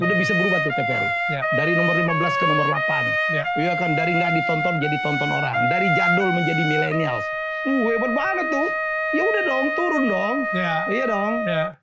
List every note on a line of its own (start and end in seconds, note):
0.01 0.69 D#5
0.69 1.38 F5
1.41 2.08 D#5
2.08 2.73 C#5
2.73 3.42 D#5
3.44 4.81 F5
4.81 5.50 F#5
5.52 6.19 F5
6.19 6.88 F#5
6.90 11.73 D#5